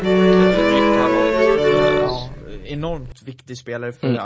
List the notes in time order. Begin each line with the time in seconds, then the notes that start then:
0.00 F#3 F#4 A4 D5
0.52 G#3 E4 B4
1.04 A3 C#5
1.31 F#4 A4
1.45 G4
1.55 D3 F#4 D5